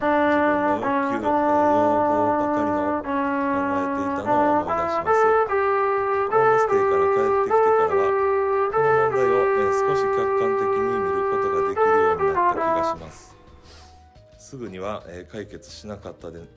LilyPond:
\new Staff \with { instrumentName = "trombone" } { \time 4/4 \tempo 4 = 148 d'2 cis'4 d'4~ | d'2.~ d'8 cis'8~ | cis'2~ cis'8 d'4 e'8~ | e'8 a'4 g'2 a'8~ |
a'8 g'2 a'4 g'8~ | g'4. a'4 g'4.~ | g'1~ | g'4 a'4 g'8 f'8 e'4 | }